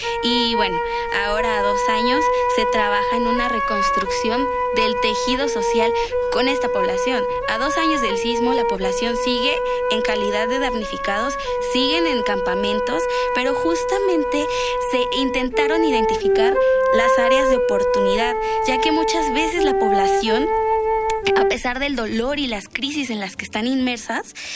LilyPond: \new Staff \with { instrumentName = "flute" } { \time 4/4 \tempo 4 = 89 ais'2 b'2~ | b'4 cis''4 b'2 | ais'4 b'2 cis''4 | ais'4 b'2. |
cis''4 b'2.~ | b'2. a'4 | g'8 c''4. b'4 a'4~ | a'4 g'4 a'4. g'8 | }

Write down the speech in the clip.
Y bueno, ahora a dos años se trabaja en una reconstrucción del tejido social con esta población. A dos años del sismo, la población sigue en calidad de damnificados, siguen en campamentos, pero justamente se intentaron identificar las áreas de oportunidad, ya que muchas veces la población a pesar del dolor y las crisis en las que están inmersas,